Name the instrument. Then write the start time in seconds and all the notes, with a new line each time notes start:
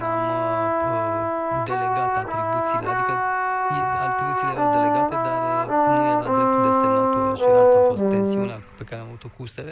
trombone
0.00 E4
1.69 F#4
2.27 E4
2.85 F#4
4.55 D4
5.10 E4
5.67 D4
6.26 C4
7.38 B3
7.94 G3